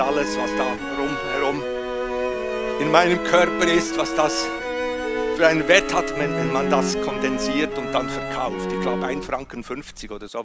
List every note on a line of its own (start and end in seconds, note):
0.00 0.78 G#3
0.00 0.77 D#4
0.00 0.77 B4
0.00 0.77 G#5
0.77 1.55 A#3
0.77 1.16 C#4
0.77 1.56 C#5
0.77 1.54 F#5
1.17 3.07 F#4
1.55 2.32 B3
1.55 3.86 B4
1.55 3.09 D#5
2.32 3.09 A3
3.07 3.86 G#3
3.07 4.61 E4
3.07 3.85 E5
3.85 4.63 A#3
3.85 4.60 C#5
3.85 5.39 F#5
4.60 5.39 B3
4.60 6.17 D#4
4.60 4.98 B4
5.02 5.40 A4
5.39 6.16 C#4
5.39 8.47 G#4
5.39 6.92 E5
6.17 6.55 E3
6.17 6.90 C#4
6.55 6.93 F#3
6.90 7.69 G#3
6.90 7.67 C4
6.90 7.69 D#5
7.69 8.45 C#3
7.69 9.23 C#4
7.69 8.48 E5
8.45 9.22 F#3
8.45 9.26 A#4
8.51 9.28 F#4